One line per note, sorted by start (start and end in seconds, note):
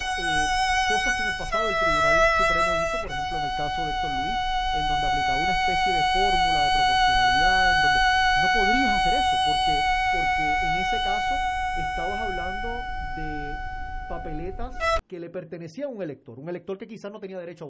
0.00 1.51 F#5
1.51 3.05 E5
3.08 14.80 F#5
14.80 14.99 E5